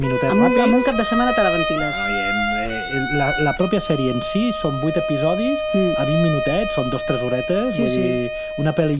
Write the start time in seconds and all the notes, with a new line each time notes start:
0.02 B4
0.91 D#5
1.78 F5
2.69 F#5
3.59 D#5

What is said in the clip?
minutets amb, un, ràpids. amb un cap de setmana te la ventiles. Bueno, i en, eh, la, la pròpia sèrie en si són 8 episodis mm. a 20 minutets, són dos tres horetes, Sí, vull sí. dir, una pel·li